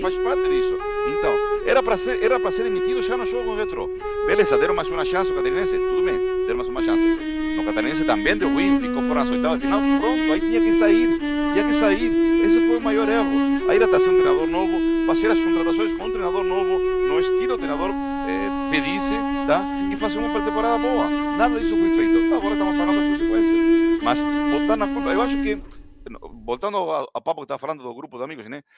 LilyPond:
\new Staff \with { instrumentName = "viola" } { \time 4/4 \tempo 4 = 75 fis'4 gis'4 fis'2~ | fis'4 gis'4 fis'2~ | fis'8 e'8 dis'4. cis'8 b4 | cis'8 dis'8 e'4 d'4 e'4 |
cis'4 fis'4 e'2 | fis'2 cis'2~ | cis'4 d'2 e'4 | d'4 e'4 d'4 cis'4 | }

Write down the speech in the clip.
faz parte disso. Então, era para ser, era para ser demitido já no jogo com o Retro. Beleza, deram mais uma chance ao Catarinense? Tudo bem, deram mais uma chance. No Catarinense também deu ruim, ficou fora nas oitavas de final. Pronto, aí tinha que sair. Tinha que sair. Esse foi o maior erro. Aí era trazer um treinador novo, fazer as contratações com um treinador novo, no estilo treinador eh, pedisse, tá? Sim. E fazer uma pré-temporada boa. Nada disso foi feito. Agora estamos pagando as consequências. Mas botar na culpa. Eu acho que voltando ao, papo que está falando do grupo de amigos, né?